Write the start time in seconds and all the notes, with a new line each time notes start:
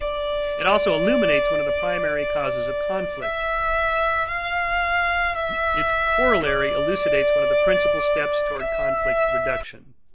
0.00 D5
3.21 E5
4.28 F5
5.35 E5
6.44 D5
8.59 E5